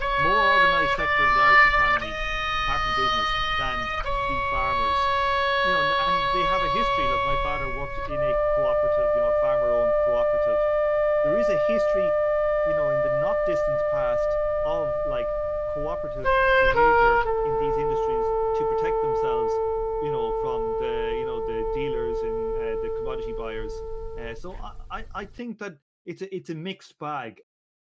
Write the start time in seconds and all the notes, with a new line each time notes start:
0.00 C#5
0.98 D5
2.00 D#5
4.04 C#5
8.08 D5
16.24 C5
16.74 A#4
17.25 A4